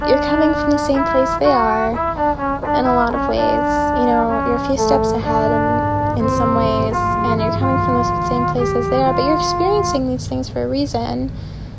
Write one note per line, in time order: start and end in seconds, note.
0.00 0.93 D4
0.95 1.42 E4
1.44 1.91 F#4
1.94 2.16 E4
2.16 2.37 D4
2.37 2.60 C#4
2.65 2.84 D4
2.84 3.08 E4
3.12 3.35 C#4
3.36 4.27 D4
4.27 4.75 C#4
4.75 5.22 A3
5.23 6.18 D4
6.19 6.90 C4
6.92 7.38 F4
7.38 7.61 E4
7.61 8.56 F4
8.57 9.05 G4
9.05 10.00 F4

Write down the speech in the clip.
You're coming from the same place they are in a lot of ways. You know, you're a few steps ahead in, in some ways, and you're coming from the same place as they are, but you're experiencing these things for a reason